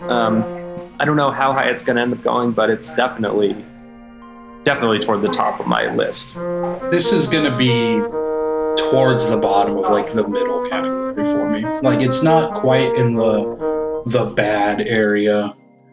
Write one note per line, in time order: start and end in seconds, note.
0.00 0.88 F3
0.88 6.34 A#3
6.34 6.78 F3
6.79 7.01 C4
7.02 7.24 A#3
7.24 7.65 G#3
7.65 8.09 A#3
8.10 10.29 D#3
10.29 10.69 B3
10.69 11.13 C4
11.15 11.59 D4
11.62 11.82 D#4
11.82 12.04 D4
12.05 12.26 C4
12.26 12.48 A#3
12.49 12.67 G#3
12.67 13.10 A#3
13.10 13.54 A#2
13.58 14.02 D#3